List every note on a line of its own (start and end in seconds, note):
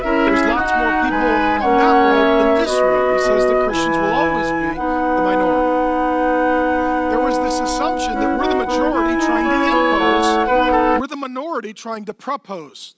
0.00 0.54 C#4
0.00 0.56 E4
0.00 0.30 A#4
0.00 0.52 E5
0.32 0.56 G#4
0.54 1.06 D#4
0.54 1.61 D#4
0.54 1.08 F#4
0.54 1.09 F#5
1.10 1.62 G#3
1.10 1.60 B4
1.10 1.60 G#5
1.60 2.67 A#3
1.60 2.64 C#4
1.60 2.64 C#5
1.60 2.12 F#5
2.13 2.65 E5
2.64 3.19 B3
2.64 3.68 F#4
2.64 9.42 B4
2.64 3.68 D#5
3.21 3.71 B2
3.68 4.75 E3
3.68 4.73 E4
3.68 4.72 G#5
4.74 8.12 B3
4.74 8.13 D#4
4.74 8.91 F#5
8.12 8.38 C#4
8.12 8.37 E4
8.37 8.64 D#4
8.37 8.64 F#4
8.65 8.91 B3
8.65 8.91 D#4
8.91 10.48 E4
8.91 9.17 E4
8.91 9.95 G#5
9.17 9.43 D#4
9.43 9.68 C#4
9.43 10.46 C#5
9.68 9.95 B3
9.97 10.47 A3
9.97 11.00 F#5
10.46 10.99 B3
10.46 11.00 D#4
10.46 10.71 B4
10.71 10.97 A4